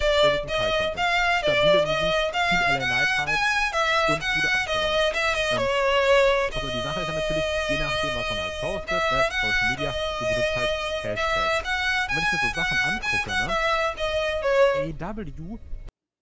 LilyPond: \new Staff \with { instrumentName = "violin" } { \time 4/4 \tempo 4 = 129 d''4 dis''4 f''4 d''4 | dis''4 f''4 fis''4 gis''4 | e''4 fis''4 dis''4 e''8 dis''8 | cis''2 dis''2~ |
dis''2. e''4 | fis''4 dis''2. | e''4 fis''4 gis''4 fis''4 | gis''8 fis''8 e''4 dis''4 cis''4 | }